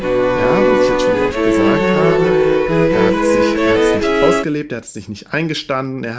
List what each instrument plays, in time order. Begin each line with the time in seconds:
0.00 cello B2, viola D4, violin F#4 B4
0.88 cello B3
1.11 violin G#4
1.30 cello A3, viola E4, violin A4 C#5
1.56 cello G3
1.79 cello F#3, viola F#4
2.02 cello E3
2.21 cello D#3, violin B4
2.67 cello E3, viola E4, violin G#4
2.90 cello F#3, violin A4
3.11 cello G#3, violin B4
3.55 cello A3, violin A4 C#5
3.74 cello B3, violin D#5
3.99 cello C#4, violin G#4 E5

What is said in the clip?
ja, was ich jetzt schon so oft gesagt habe, er hat sich, er hat es nicht ausgelebt, er hat es sich nicht eingestanden, er